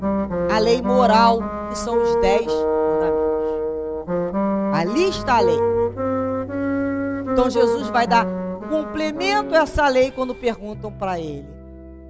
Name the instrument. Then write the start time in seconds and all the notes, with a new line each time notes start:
bassoon
0.00 G3
0.29 F3
0.82 G3
1.38 G#3
1.89 A#3
2.44 D#3
4.06 F3
4.31 G3
4.83 G#3
5.36 A#3
5.95 C4
6.47 C#4
7.25 C4
7.53 A#3
7.78 G#3
8.05 F#3
8.59 G#3
9.12 C#3